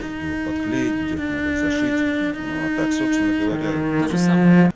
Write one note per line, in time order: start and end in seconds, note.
0.00 1.17 D#4
1.17 2.34 D4
2.34 3.51 D#4
3.51 4.10 D#3
4.11 4.70 F3